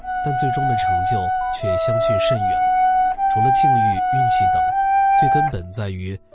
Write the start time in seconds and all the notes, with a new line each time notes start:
0.00 F#5
1.58 E5
2.34 F#5
3.16 G5
3.93 F#5
4.70 G5